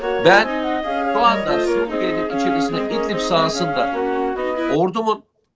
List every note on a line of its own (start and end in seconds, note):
0.00 0.40 A#3
0.00 0.21 F#4
0.00 0.42 C#5
0.00 0.21 F#5
0.22 0.45 F4
0.22 0.42 A#5
0.40 0.81 C4
0.40 0.83 D#4
0.40 1.05 D#5
0.40 0.62 G#5
0.62 0.83 F#5
0.83 1.24 C#4
0.83 1.24 G#4
0.83 1.25 F5
1.05 1.47 C#5
1.24 1.45 G3
1.24 1.46 A#4
1.24 1.66 D#5
1.46 1.65 A3
1.46 1.86 F4
1.46 1.66 C5
1.65 1.86 A#3
1.65 1.86 A#4
1.65 1.87 C#5
1.86 2.28 C4
1.86 2.27 D#4
1.86 3.92 G#4
1.86 2.29 D#5
2.28 2.69 C#4
2.28 2.70 F5
2.69 2.88 G#3
2.69 2.89 C4
2.69 3.54 D#5
2.88 3.09 A#3
2.88 3.10 C#4
3.11 3.31 C4
3.11 3.33 D#4
3.31 3.52 G#3
3.31 3.51 C4
3.51 4.33 C#4
3.51 3.92 C#4
3.51 3.95 F5
3.92 4.33 A#3
3.92 4.54 F#4
3.92 4.36 F#5
4.34 4.76 B3
4.34 4.56 D#4
4.34 4.76 D#5
4.56 4.76 E4
4.56 4.76 B4